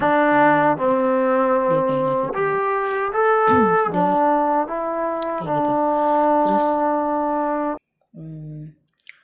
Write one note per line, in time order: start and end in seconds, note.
0.00 0.77 D4
0.77 2.33 C4
2.34 3.12 G4
3.12 3.90 A4
3.91 4.67 D4
4.67 5.45 E4
5.45 7.77 D4